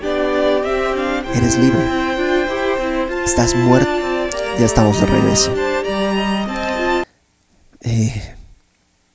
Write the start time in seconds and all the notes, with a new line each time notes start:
0.00 B3 D4 G4 D5
0.62 C4 E5
0.95 D4 F5
1.23 C3 E4 C5 G5
1.86 C4
2.16 D4 F4
2.47 E4 G4
2.77 C4 E4
3.08 F4 A5
3.40 E4
3.71 D4 D5
4.01 C4
4.29 A#3 G4 A#5
4.60 A3
4.91 G3 D#5
5.38 C4
5.52 D4 C5 A5
5.83 G3 D5 A#5
6.15 D#5
6.46 C4 A5
6.77 F4